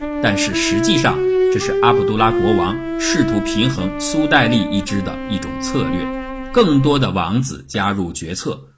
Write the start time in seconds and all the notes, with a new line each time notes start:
0.00 D4
0.51 E4
1.05 F#4
1.59 G4
2.17 F4
2.68 E4
3.78 D4
4.86 C4